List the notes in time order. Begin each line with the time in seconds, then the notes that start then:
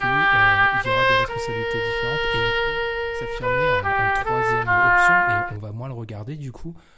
0.00 G4
0.84 C5
1.28 A#4
3.42 B4
3.83 G4
4.25 A4
4.65 F4